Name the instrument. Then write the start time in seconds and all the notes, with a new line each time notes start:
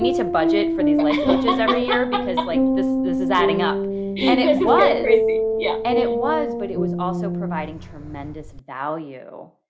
tuba
0.00 F4
0.40 E4
0.78 D4
1.24 C4
1.65 B3
2.53 C4
3.37 G3
4.21 C4
4.66 A#3
5.04 A3
5.88 A#3
6.75 F3